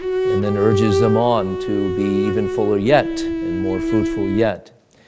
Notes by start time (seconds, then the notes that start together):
0.00 F#4
0.43 G4
1.21 F#4
2.87 E4